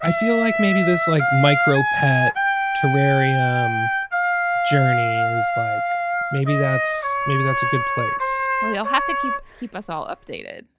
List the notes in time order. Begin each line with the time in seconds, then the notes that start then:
0.00 E5
1.18 F5
1.74 G#5
2.34 G5
4.10 F5
6.45 D#5
7.02 C#5
8.20 C5
8.83 C#5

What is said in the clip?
I feel like maybe this like micro pet terrarium journey is like maybe that's maybe that's a good place. Well, you'll have to keep keep us all updated.